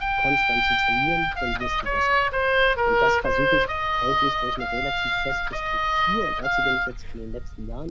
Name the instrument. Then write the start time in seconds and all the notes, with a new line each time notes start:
oboe
0.00 G5
1.36 F5
1.59 D#5
1.85 C#5
2.32 C5
2.76 A#4
3.24 C5
3.67 D#5
4.58 F5
5.51 D#5
6.43 F5